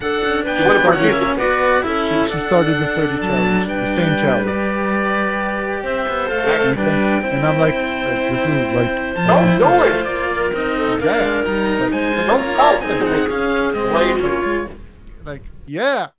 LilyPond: <<
  \new Staff \with { instrumentName = "oboe" } { \time 4/4 \tempo 4 = 131 fis''4 g''4 fis''8 e''8 d''4 | e''4 fis''2 a''4 | g''4.~ g''16 d''2~ d''16~ | d''8. e''4 f''4 g''4~ g''16~ |
g''1 | a''8 g''8 f''4 d''4 dis''4 | f''4 ais''4 gis''4 ais''4 | gis''8 fis''8 f''4 dis''4 cis''4 | }
  \new Staff \with { instrumentName = "clarinet" } { \time 4/4 a'4 b'4 cis''4 b'4 | a'1 | b'1~ | b'8. c''2 b'4 c''16~ |
c''1~ | c''2~ c''8 ais'4 a'8 | ais'2 c''4 cis''4 | gis'2~ gis'8 fis'8 f'4 | }
  \new Staff \with { instrumentName = "cello" } { \time 4/4 d'2 cis'4 fis'4 | e'4 d'2.~ | d'4.~ d'16 g'2~ g'16~ | g'4.~ g'16 a'4 d'4 e'16~ |
e'1 | f'8 e'8 f'2 dis'4 | d'4 dis'4. f'4. | dis'4 cis'4 c'4 cis'8 f'8 | }
  \new Staff \with { instrumentName = "cello" } { \time 4/4 d'8 cis'8 b4 ais4 b4 | cis'4 d'2 fis4 | g1~ | g8. c'8 b8 a4 g4 c'16~ |
c'1 | f4 a4 ais4 c'4 | ais8 gis8 g8. dis'16 gis4 ais4 | c'4 cis'4 gis4 ais8 gis8 | }
>>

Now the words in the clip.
She want to participate. She she started the 30 challenge, the same challenge. Exactly. Okay. And I'm like, uh, this is like, uh, Don't do is- it. Yeah. It's like, this Don't is copy thing. for me, lady. like- Like, yeah.